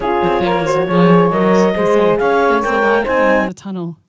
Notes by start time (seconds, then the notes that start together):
0.00 C#4 F4 G#4 C#5
0.24 C4
0.43 A#3 A#4
0.64 F#4 C5
0.86 F3 G#4 C#5
1.30 F#3 A#4 D#5
1.74 G#3 G#4 C5
2.18 C#4 C#5 F5
2.62 C4 A#4 G5
2.82 A#3
3.02 C4 D#4 C5 G#5